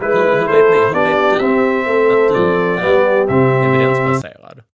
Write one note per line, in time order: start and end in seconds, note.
0.00 0.47 G#3
0.00 0.92 E4
0.00 0.47 B4
0.00 0.45 B4
0.45 0.92 A3
0.45 0.92 A4
0.45 0.93 C5
0.92 1.39 B3
0.92 1.39 D4
0.92 1.86 G4
0.92 1.38 D5
1.38 1.86 C4
1.38 2.80 C4
1.38 2.32 E5
1.86 2.33 A3
1.86 2.80 A4
2.33 2.81 F3
2.33 3.27 D5
2.80 3.28 G3
2.80 3.27 B3
2.80 4.21 G4
3.27 4.22 C3
3.27 4.22 C4
3.27 4.21 E5